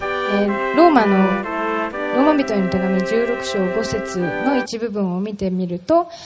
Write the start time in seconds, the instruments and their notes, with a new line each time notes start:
0.00 cello B3, horn G4, trumpet D5 G5
0.47 cello C4, trumpet C5 E5
0.95 cello G3, trumpet B4 D5
1.20 horn F4
1.43 cello A3, horn E4, trumpet A4 C5
1.90 cello B3, horn D4, trumpet G4 D5
2.38 horn C4, cello C4, trumpet E5
4.18 cello B3, horn D4, trumpet G5